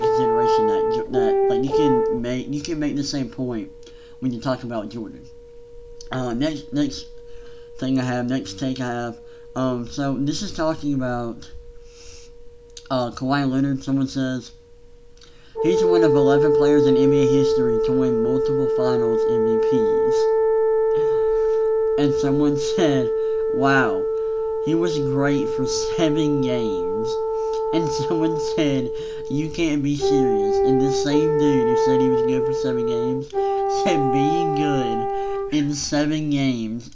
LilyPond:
\new Staff \with { instrumentName = "horn" } { \time 4/4 \tempo 4 = 54 a'4 g'8 a'8 ais'2~ | ais'1~ | ais'1~ | ais'2 a'2~ |
a'1~ | a'1~ | a'2. g'4 | a'2 g'2 | }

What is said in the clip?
consideration that that like you can make you can make the same point when you talk about Jordan. Uh, next next thing I have next take I have um so this is talking about uh Kawhi Leonard. Someone says he's one of 11 players in NBA history to win multiple Finals MVPs. And someone said, "Wow, he was great for seven games." And someone said, You can't be serious. And the same dude who said he was good for seven games said being good in seven games